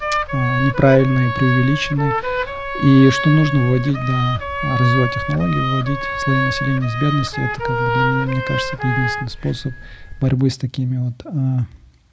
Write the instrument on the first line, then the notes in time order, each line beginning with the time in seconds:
oboe
0.00 D5
0.27 C#5
0.74 B4
0.98 C#5
1.97 A4
2.22 B4
2.45 C#5
3.93 D#5
4.39 C#5
5.39 D#5
5.84 C#5
6.81 D#5
7.32 G#4
7.59 A#4
8.27 C5
8.78 G#4